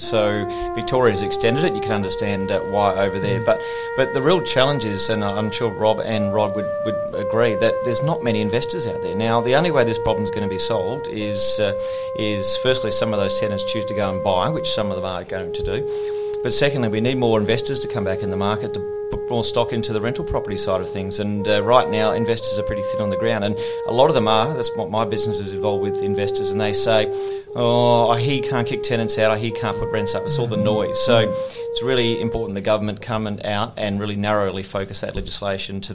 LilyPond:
\new Staff \with { instrumentName = "horn" } { \time 4/4 \tempo 4 = 59 f'4 g'4 ais'2~ | ais'2 d''4 c''4 | ais'2. c''4~ | c''2. gis'4~ |
gis'1~ | gis'4 ais'4 c''4 ais'4~ | ais'8 gis'8 g'2 gis'4~ | gis'4 ais'4 c''4 ais'4 | }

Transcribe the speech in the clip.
So Victoria's extended it. You can understand uh, why over there. Mm. But but the real challenge is, and I'm sure Rob and Rod would, would agree, that there's not many investors out there. Now, the only way this problem is going to be solved is, uh, is firstly, some of those tenants choose to go and buy, which some of them are going to do. But secondly, we need more investors to come back in the market to put more stock into the rental property side of things. And uh, right now, investors are pretty thin on the ground. And a lot of them are. That's what my business is involved with investors. And they say, oh, you can't kick tenants out, you can't put rents up. It's all the mm-hmm. noise. So mm-hmm. it's really important the government come and out and really narrowly focus that legislation to